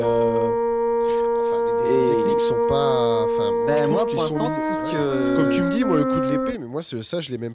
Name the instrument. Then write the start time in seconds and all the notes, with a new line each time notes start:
bassoon
0.00 A#3
4.32 D#4
5.06 C#4
5.79 C4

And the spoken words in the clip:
Euh... Enfin, les défauts techniques sont pas. Enfin, moi, je ben, qu'ils sont. Min... que... Comme tu me dis, moi, le coup de l'épée, mais moi, ça, je l'ai même